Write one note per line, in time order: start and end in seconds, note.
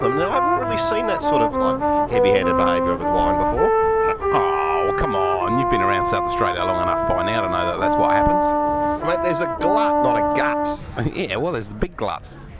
0.00 0.30 G4
0.32 0.61 F4
0.61 1.21 E4
1.21 1.51 D4
1.51 1.78 C4
1.78 2.08 D4
2.10 2.39 B3
2.39 2.99 C4
3.00 3.56 D4
3.56 4.16 A4
4.21 5.39 G4
5.39 6.57 F4
6.57 7.77 E4
7.79 8.99 D4
8.99 9.59 E4
9.59 10.79 D4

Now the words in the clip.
them. Now, I haven't really seen that sort of like heavy-handed behaviour with wine before. Oh, come on! You've been around South Australia long enough by now to know that that's what happens. Mate, there's a glut, not a gut. yeah, well, there's the big gluts.